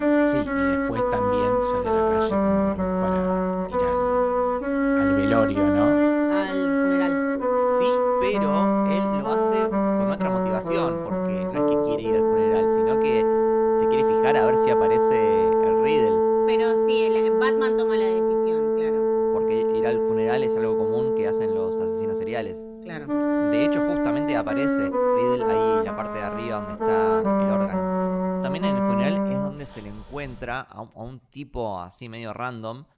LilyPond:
\new Staff \with { instrumentName = "bassoon" } { \time 4/4 \tempo 4 = 65 d'8 cis'8 b4 a8 g8 fis4 | b4 cis'4 d'4 cis'4 | b4 g4 a8 g8 fis8 e8 | fis8 d8 a2.~ |
a1~ | a1~ | a4 d'4. cis'8 b8 a8 | gis4 a8 g8 fis4 g4 | }